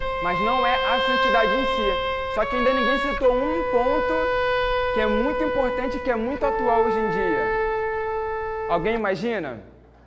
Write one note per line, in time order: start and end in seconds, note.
0.00 2.40 C5
2.40 3.20 C#5
3.22 6.40 B4
6.40 9.00 A4